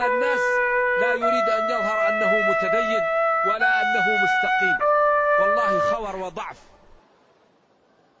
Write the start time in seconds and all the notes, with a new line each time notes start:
0.00 B4
1.21 E5
3.59 F#5
4.79 D5